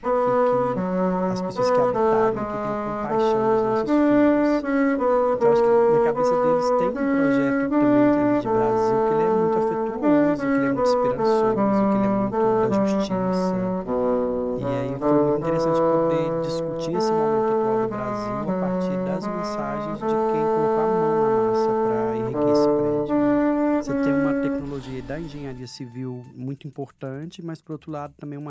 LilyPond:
\new Staff \with { instrumentName = "bassoon" } { \time 4/4 \tempo 4 = 78 b4 fis4 b8 a8 gis4 | a4 d'4 cis'8 b8 ais4 | b4 cis'4 d'4 a4~ | a4 d'8 cis'8 b8 a8 g4 |
a8 g8 fis4 b,4 cis8 d8 | e2 a4~ a16 gis8. | fis4 gis4 a2~ | a4 d4 d'4 cis'4 | }